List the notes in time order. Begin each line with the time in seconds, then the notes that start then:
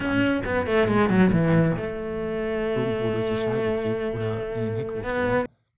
0.00 C#4
0.45 B3
0.66 A3
0.88 G#3
1.09 F#3
1.32 E3
1.76 A3
5.03 B3